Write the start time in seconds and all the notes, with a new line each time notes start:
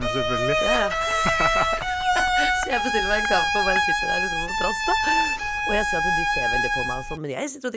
0.01 D#5
0.90 E5
1.81 F#5
2.70 G#5
4.48 A5
5.39 G#5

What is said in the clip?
Ja, selvfølgelig. Ja, ja. Så jeg bestiller meg en kaffe og bare sitter der liksom på trass. Og jeg ser at de ser veldig på meg, og sånn, men jeg sitter og